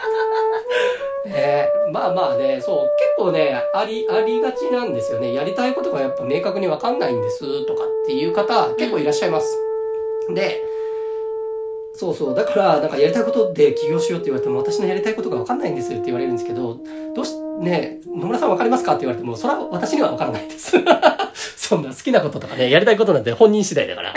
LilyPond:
\new Staff \with { instrumentName = "horn" } { \time 4/4 \tempo 4 = 93 a'4 b'8 cis''8 d''4 cis''4 | d''4 cis''8 d''8 a'4 b'8 cis''8~ | cis''2~ cis''8 b'4 a'8~ | a'1~ |
a'2. d''4 | cis''4 ais'4 gis'4. fis'8 | f'2 dis'2 | f'2 dis'2 | }